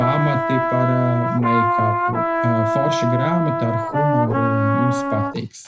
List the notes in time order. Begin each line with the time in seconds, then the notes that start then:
0.00 E4
1.43 F4
2.14 E4
3.93 D4
4.31 C#4